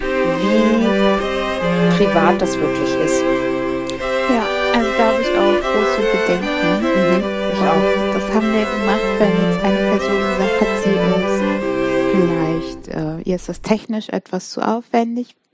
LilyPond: <<
  \new Staff \with { instrumentName = "violin" } { \time 4/4 \tempo 4 = 150 c''2 d''4 dis''4 | d''2 c''2~ | c''2 e''4 g''4 | e''4 d''4 e''4 fis''4 |
g''4 e''4 d''2~ | d''4 e''2 d''4~ | d''4 e''4 f''8 e''8 d''4~ | d''8 c''2.~ c''8 | }
  \new Staff \with { instrumentName = "violin" } { \time 4/4 g'4 c''4 b'4 c''4~ | c''4 b'4 g'2~ | g'2 c''4 d''4 | c''4. b'8 c''2 |
d''4 c''4 b'2~ | b'4 c''2. | b'4 c''2~ c''8 b'16 a'16 | b'4 g'2. | }
  \new Staff \with { instrumentName = "viola" } { \time 4/4 dis'2 g'2 | gis'4 g'8 f'8 e'2~ | e'2 g'2~ | g'4 f'4 g'4 a'4 |
d'4 e'8 f'8 g'2~ | g'2 a'2 | g'2 a'2 | g'8 d'8 e'2. | }
  \new Staff \with { instrumentName = "cello" } { \time 4/4 c'4 gis4 g4 c'4 | f4 g4 c2~ | c2 c'4 b4 | c'4 d'4 c'8 b8 a4 |
b4 c'4 g2~ | g4 c'8 b8 a8 g8 f4 | g4 c'8 b8 a8 g8 f4 | g4 c2. | }
>>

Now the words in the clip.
wie privat das wirklich ist. Ja, also da habe ich auch große Bedenken. Mhm, ich auch. Und das haben wir gemacht, wenn jetzt eine Person gesagt hat, sie ist vielleicht, äh, ihr ist das technisch etwas zu aufwendig.